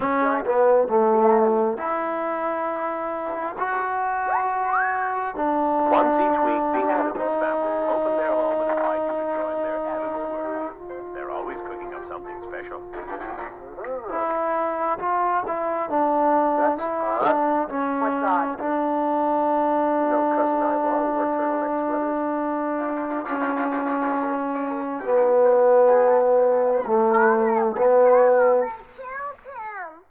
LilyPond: \new Staff \with { instrumentName = "trombone" } { \time 4/4 \tempo 4 = 67 cis'8 b8 a4 e'2 | fis'2 d'2 | dis'1 | f'2.~ f'8. e'16~ |
e'8. f'8 e'8 d'4 e'8 d'8 cis'16~ | cis'8. d'2.~ d'16~ | d'2 cis'2 | b2 a4 b4 | }